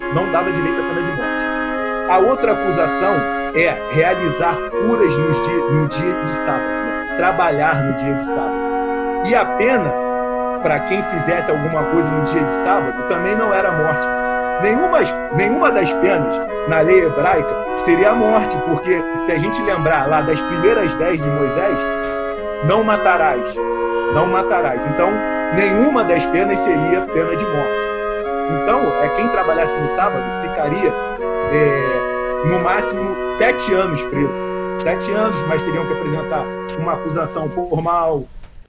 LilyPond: <<
  \new Staff \with { instrumentName = "flute" } { \time 4/4 \tempo 4 = 51 cis''4 dis''4 f''4 dis''4 | cis''4 dis''4 e''4 fis''4 | dis''4 e''2 dis''4~ | dis''8 e''8 fis''8 e''8 dis''8 e''8 fis''4 |
gis''2 e''4 dis''4 | cis''4 dis''4 f''4 dis''4 | f''4 fis''4. e''8 dis''4~ | dis''4 cis''2. | }
  \new Staff \with { instrumentName = "oboe" } { \time 4/4 gis'2 cis''4 c''4 | ais'4 gis'2 fis'4~ | fis'4 gis'4 fis'2~ | fis'2 b'2~ |
b'8 cis''8 dis''4 cis''4 c''4 | ais'4 gis'4. ais'8 c''4 | cis''2 b'8 cis''4 b'16 ais'16 | b'4 ais'2. | }
  \new Staff \with { instrumentName = "clarinet" } { \time 4/4 f'4 dis'8 gis'2 fis'8 | f'4 dis'4 cis'2 | b2 cis'4 b4~ | b4 cis'4 gis'4 fis'4 |
e'4 dis'4 gis'4. fis'8 | f'4 dis'4 f'8 fis'8 gis'4~ | gis'4 fis'8 ais'8 gis'8 fis'4.~ | fis'1 | }
  \new Staff \with { instrumentName = "bassoon" } { \time 4/4 cis'4 c'4 cis'4 gis4 | ais4 c'4 cis'4 ais4 | b4 gis4 ais4 b4~ | b4 ais4 gis4 dis'4 |
e'4 c'4 cis'4 gis4 | ais4 c'4 cis'4 gis4 | cis'8 b8 ais8 fis8 gis8 ais8 b4 | b,4 fis2. | }
>>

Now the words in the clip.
Não dava direito à pena de morte. A outra acusação é realizar curas no dia, no dia de sábado, né? trabalhar no dia de sábado. E a pena para quem fizesse alguma coisa no dia de sábado também não era morte. Nenhuma, nenhuma das penas na lei hebraica seria a morte, porque se a gente lembrar lá das primeiras dez de Moisés, não matarás, não matarás. Então, nenhuma das penas seria pena de morte. Então, é quem trabalhasse no sábado ficaria é, no máximo sete anos preso. Sete anos, mas teriam que apresentar uma acusação formal,